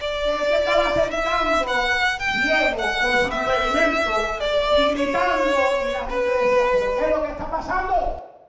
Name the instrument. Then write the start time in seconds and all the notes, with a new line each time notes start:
violin
0.00 D5
1.10 E5
1.67 F#5
2.19 G5
2.78 F#5
3.30 E5
4.40 D5
4.96 C#5
6.09 B4